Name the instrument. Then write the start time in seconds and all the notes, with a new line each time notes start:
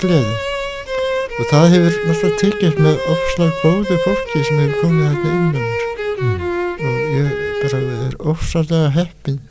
violin
0.00 C#5
0.85 C5
1.29 A#4
1.72 G#4
2.75 G4
2.95 C5
3.39 C#5
3.82 C5
4.25 A#4
4.67 G#4
4.88 F#4
5.12 F4
5.53 A#4
5.97 G#4
6.17 F#4
6.38 F4
6.78 A#4
7.24 G#4